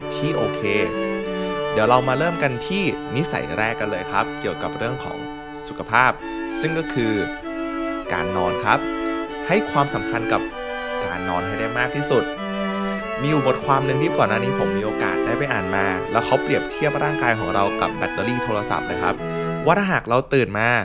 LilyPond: <<
  \new Staff \with { instrumentName = "violin" } { \time 4/4 \tempo 4 = 97 d''4 cis''4 d''4 e''4 | fis''1~ | fis''2 a''8 g''8 fis''4 | e''4 d''4 e''4 fis''4~ |
fis''8 g''16 a''16 g''2 fis''4 | e''2 d''2 | e''2 fis''4 gis''4 | fis''8 gis''16 a''16 gis''4 fis''4 e''4 | }
  \new Staff \with { instrumentName = "violin" } { \time 4/4 a'1~ | a'1~ | a'1~ | a'4 b'4 a'2~ |
a'4 d''4 e''4~ e''16 d'16 d''8~ | d''4 cis''4 a'4 b'4 | g'4 a'2 gis'4 | cis''4 b'4. a'8 gis'4 | }
  \new Staff \with { instrumentName = "viola" } { \time 4/4 fis'4 e'4 d'4. cis'8 | d'1~ | d'2 e'4 d'4 | e'4 fis'4 e'4 d'4 |
e'4 b'4 a'2 | b'4 a'8 g'8 fis'4 g'4 | e'4 g'4 fis'4 e'4~ | e'2 dis'4 b4 | }
  \new Staff \with { instrumentName = "cello" } { \time 4/4 d4 a8 g8 fis8 d8 a4 | d1~ | d2 cis'4 d'4 | cis'4 b4 cis'4 d'4 |
cis'4 b4 cis'4 d'4 | g4 a4 d4 g4 | c'4 cis'4 d'4 e'4 | a4 b4 b,4 e4 | }
>>